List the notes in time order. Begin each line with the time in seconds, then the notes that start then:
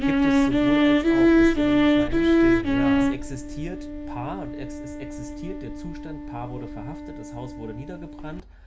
0.00 C#4
0.51 D4
1.03 E4
1.55 D4
2.12 E4
2.64 C#4
3.16 D4